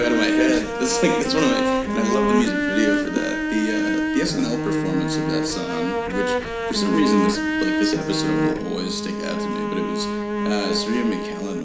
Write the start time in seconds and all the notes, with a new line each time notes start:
0.00 D#4
0.62 A#3
1.23 C4
1.85 G#3
2.44 D4
3.05 D#4
4.29 D#3
5.49 A#3
6.11 B3
6.44 A#3
6.73 G#3
7.34 D#4
7.95 D#3
8.57 G#3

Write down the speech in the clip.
out out of my head. That's like that's one of my, and I love the music video for that. The uh, the SNL performance of that song, which for some reason this like this episode will always stick out to me. But it was uh, Sir Ian McKellen